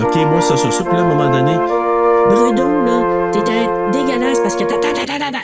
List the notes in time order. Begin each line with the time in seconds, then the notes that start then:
0.00 A#3 D4 F4 A#4
0.83 A3 F4 C5
1.68 A#3 A#4 D5
2.50 F3 A4 C5
4.20 A#3 A#4 C#5